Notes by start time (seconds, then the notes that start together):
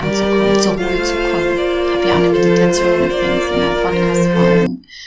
0.00 G3 G4 A#4 D5
0.76 A3 F4 C5 F5
1.56 A#3 D5
1.96 A#4
2.31 F3 A4 C5
2.74 A3 C5
3.09 A#3 D5
3.48 A#4
3.90 F3 C5
4.32 A4
4.48 D#4